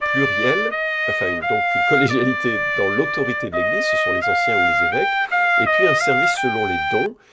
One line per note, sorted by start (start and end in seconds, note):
0.00 0.70 D5
0.70 1.41 D#5
1.41 2.08 F5
2.08 3.49 D5
3.52 4.21 D#5
4.21 4.92 F5
4.92 5.27 G5
5.30 5.65 F5
5.65 5.99 D#5
5.99 6.35 F5
6.36 7.06 G5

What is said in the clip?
plurielle, enfin donc une collégialité dans l'autorité de l'Église, ce sont les anciens ou les évêques, et puis un service selon les dons,